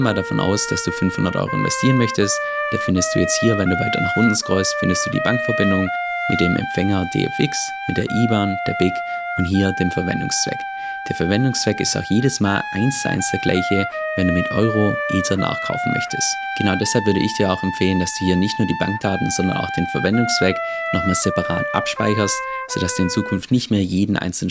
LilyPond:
\new Staff \with { instrumentName = "trumpet" } { \time 4/4 \tempo 4 = 82 ais'2 c''4 d''4 | dis''4 f''4 d''4 dis''4 | f''4 g''2 f''4~ | f''4 g''2.~ |
g''4 gis''4 g''8 f''8 dis''4 | d''4 e''8 f''8 g''4 a''4~ | a''2 g''4. f''8 | e''4 d''4 c''4 b'4 | }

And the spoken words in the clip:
mal davon aus, dass du 500 Euro investieren möchtest. Da findest du jetzt hier, wenn du weiter nach unten scrollst, findest du die Bankverbindung mit dem Empfänger DFX, mit der IBAN, der BIC und hier dem Verwendungszweck. Der Verwendungszweck ist auch jedes Mal eins zu eins der gleiche, wenn du mit Euro Ether nachkaufen möchtest. Genau deshalb würde ich dir auch empfehlen, dass du hier nicht nur die Bankdaten, sondern auch den Verwendungszweck nochmal separat abspeicherst, sodass du in Zukunft nicht mehr jeden einzelnen